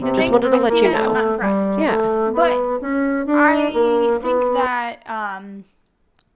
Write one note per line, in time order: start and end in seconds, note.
0.00 0.42 C3
0.42 0.65 C4
0.68 0.91 A#3
0.91 1.38 A3
1.41 1.86 G3
1.86 2.32 A3
2.32 2.79 B3
2.81 3.26 C#4
3.26 3.72 D4
3.73 4.20 A#3
4.22 4.66 B3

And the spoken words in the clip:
No, just thanks. wanted to I've let you it, know. I'm not impressed. yeah. But I think that um